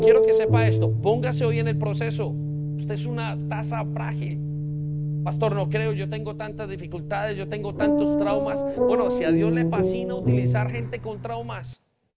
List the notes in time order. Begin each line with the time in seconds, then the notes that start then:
0.00 A3
0.47 A2
0.94 D3
7.79 D4
8.27 C#4
8.77 B3
9.23 E3
9.75 F#3
10.24 B2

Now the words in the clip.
quiero que sepa esto, póngase hoy en el proceso. Usted es una taza frágil. Pastor, no creo, yo tengo tantas dificultades, yo tengo tantos traumas. Bueno, si a Dios le fascina utilizar gente con traumas.